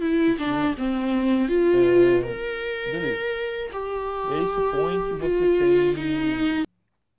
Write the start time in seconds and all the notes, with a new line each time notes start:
0.00 E4
0.38 D4
0.77 C4
1.48 F4
2.23 A#4
3.72 G4
5.21 F4
5.95 D#4